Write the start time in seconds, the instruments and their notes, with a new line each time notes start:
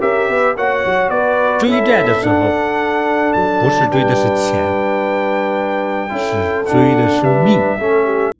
0.00 tuba C#4, trombone G4, horn A#4, trumpet E5
0.28 tuba B3, horn B4
0.56 tuba A#3, trombone F#4, horn C#5, trumpet F#5
0.85 tuba F#3
1.09 tuba B3, horn B4, trumpet D5
1.65 tuba C#4, trombone E4, horn A4, trumpet E5
2.22 trombone D4, tuba D4, trumpet F#5
3.33 tuba F#3, trumpet A5
3.89 tuba G3, horn B4, trumpet G5
6.09 tuba C#4, trombone E4, horn A4
6.66 trombone D4, tuba D4, trumpet F#5
7.21 tuba G3, horn B4, trumpet E5
7.78 tuba A3, trombone C#4, horn A4
8.04 horn G4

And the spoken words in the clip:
追债的时候，不是追的是钱，是追的是命，